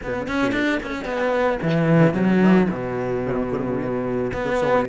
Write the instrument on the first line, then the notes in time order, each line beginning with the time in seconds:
cello
0.02 B3
0.27 C#4
0.52 D4
0.83 C#4
1.04 B3
1.62 E3
2.13 F#3
2.69 B2
4.33 B3